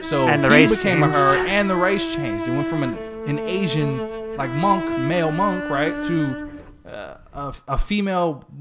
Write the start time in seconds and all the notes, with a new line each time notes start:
0.00 E4
0.73 F#4
1.47 E4
2.93 A3
4.40 E4
5.12 D4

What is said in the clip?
So And the he race became changed. a her, and the race changed. It went from an an Asian like monk, male monk, right, to uh, a, a female